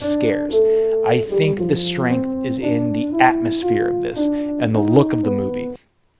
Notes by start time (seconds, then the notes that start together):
0.00 D4
0.51 A3
1.30 G3
1.58 F3
2.08 C4
2.62 D4
3.12 E4
3.62 F4
4.16 D4
4.74 D#4
5.23 B3